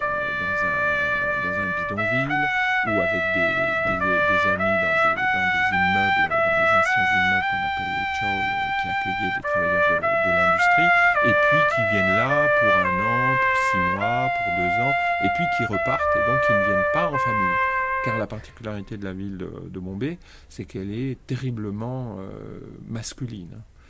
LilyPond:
\new Staff \with { instrumentName = "trumpet" } { \time 4/4 \tempo 4 = 105 d''2.~ d''8 e''8 | fis''4 e''2 d''4 | e''4 fis''4 g''4 e''4 | fis''4 g''2.~ |
g''8 d''4 e''4 f''4 d''8~ | d''8 e''4 d''4 c''4.~ | c''8 f''2. e''8 | d''2 c''2 | }